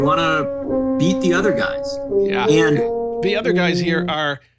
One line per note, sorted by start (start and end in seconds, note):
0.00 0.67 C#4
0.69 1.38 C4
1.41 2.09 C#4
2.09 2.43 G3
2.43 2.75 A3
2.75 3.43 A#3
3.43 4.12 F3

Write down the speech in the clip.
want to beat the other guys. Yeah. And the other guys here are